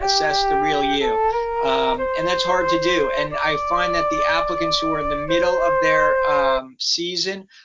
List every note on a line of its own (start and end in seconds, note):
0.00 0.99 G4
1.00 1.31 A4
1.31 1.97 A#4
1.98 3.29 C5
3.30 5.28 D5
5.28 6.59 C5